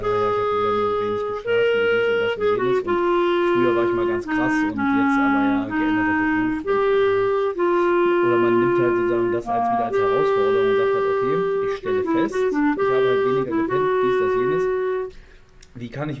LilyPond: \new Staff \with { instrumentName = "clarinet" } { \time 4/4 \tempo 4 = 127 gis'2. ais'4~ | ais'4 gis'8 fis'8 f'2~ | f'4 dis'4 cis'2 | dis'2 g'2 |
f'1 | ais4 g'2.~ | g'4 fis'8 e'8 fis'8 d'8 g'4~ | g'8 e'8 fis'2. | }